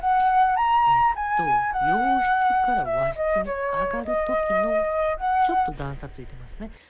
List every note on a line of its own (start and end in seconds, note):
0.00 0.56 F#5
0.56 1.13 A#5
1.15 1.72 G#5
1.72 2.84 F#5
2.84 3.13 E5
3.15 3.44 D#5
3.45 4.03 C#5
4.04 5.16 D#5
5.16 5.74 F#5